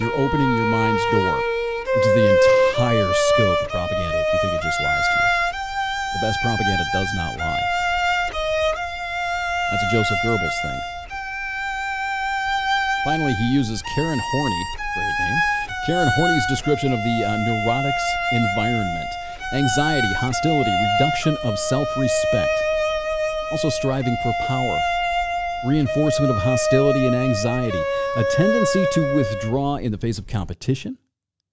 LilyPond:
\new Staff \with { instrumentName = "violin" } { \time 4/4 \tempo 4 = 65 ais'2 c''4 d''4 | dis''4 f''4 g''2 | f''4 dis''8 f''2~ f''8 | g''2. ais''4 |
gis''4 fis''4 f''2~ | f''4 fis''4 f''4 dis''4~ | dis''2 f''2 | dis''2 cis''2 | }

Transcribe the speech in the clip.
You're opening your mind's door to the entire scope of propaganda if you think it just lies to you. The best propaganda does not lie. That's a Joseph Goebbels thing. Finally, he uses Karen Horney, Great name. Karen Horney's description of the uh, neurotics environment anxiety, hostility, reduction of self respect. Also, striving for power, reinforcement of hostility and anxiety, a tendency to withdraw in the face of competition,